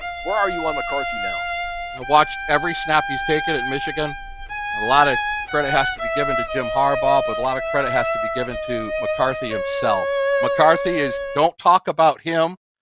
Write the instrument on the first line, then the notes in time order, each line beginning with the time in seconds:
violin
0.00 F5
2.00 G5
4.48 G#5
5.47 F#5
5.98 E5
6.47 D#5
7.48 E5
8.50 D#5
9.49 C#5